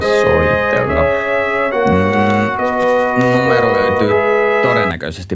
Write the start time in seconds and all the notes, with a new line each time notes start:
0.00 G#3 G#4 C5 D#5
0.88 C#4 C#5 E5
1.71 A#3 F#4 F#5
2.57 B3 B4 D#5
3.44 A#3
4.07 G#3 G#4 E5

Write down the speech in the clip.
soitella. Mm, numero löytyy todennäköisesti